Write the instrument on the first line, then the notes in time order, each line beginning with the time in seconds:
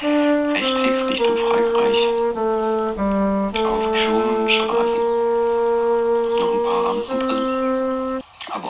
bassoon
0.01 D4
0.59 C4
1.18 A#3
2.34 A3
2.96 G3
3.52 A3
4.69 A#3
7.07 C4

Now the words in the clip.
recht fix Richtung Frankreich auf geschwungenen Straßen. Noch ein paar Rampen drin. aber